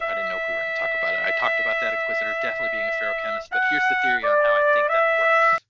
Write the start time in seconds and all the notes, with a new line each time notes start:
0.00 E5
3.51 F#5
4.22 D5
4.88 E5